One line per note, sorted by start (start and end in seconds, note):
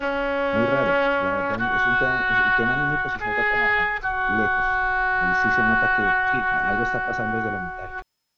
0.00 1.58 C#4
1.58 3.18 F#4
3.20 4.00 G#4
4.02 8.02 F#4